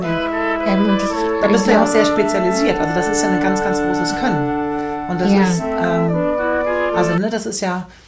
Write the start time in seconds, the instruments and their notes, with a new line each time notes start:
0.00 bassoon G#3, clarinet E4, oboe B4, flute E5
0.31 oboe A4
0.59 oboe B4
0.85 flute D5
1.09 bassoon A3, oboe A4, flute C#5
1.40 bassoon G3
1.63 bassoon F#3, clarinet D4, flute D5
1.90 bassoon D3
2.16 flute E5
2.23 bassoon A3
2.47 clarinet C#4
2.71 bassoon D3, clarinet D4, flute F#5
5.55 bassoon A3, clarinet C4, flute E5
6.08 bassoon B3, clarinet D4, flute D5
6.37 clarinet E4, oboe F#4
6.65 clarinet F4, oboe G#4
6.90 bassoon A3, oboe A4